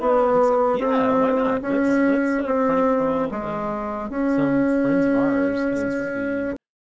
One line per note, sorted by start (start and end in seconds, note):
0.00 0.78 B3
0.78 1.60 C4
1.61 2.44 C#4
2.45 3.28 C4
3.31 4.09 G#3
4.09 6.56 C#4